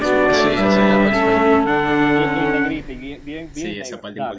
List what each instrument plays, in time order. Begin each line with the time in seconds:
0.00 cello B3, viola D4, saxophone F#4, trumpet D5
0.31 cello A3
0.56 cello G3, saxophone B4, trumpet E5
1.10 cello A3, viola C#4, saxophone A4
1.65 cello D3, viola D4, trumpet F#5
2.21 viola C#4